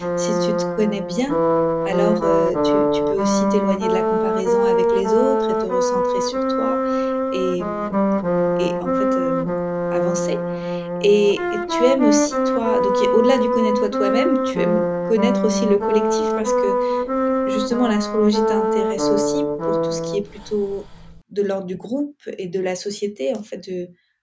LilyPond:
\new Staff \with { instrumentName = "bassoon" } { \time 4/4 \tempo 4 = 95 f2 e4 f8 e8 | d4 g4 a4 ais4 | a4 b4 c'2 | gis8 g8 f4 c'4 f4~ |
f2 f'8 e'8 d'8 c'8 | b2 c'4 f4 | g4 a4 b4 c'4 | gis4 a4 d4 e4 | }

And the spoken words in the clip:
Si tu te connais bien, alors euh, tu, tu, peux aussi t'éloigner de la comparaison avec les autres et te recentrer sur toi et, et en fait euh, avancer. Et, tu aimes aussi toi, donc au-delà du connais-toi toi-même, tu aimes connaître aussi le collectif parce que justement l'astrologie t'intéresse aussi pour tout ce qui est plutôt de l'ordre du groupe et de la société, en fait,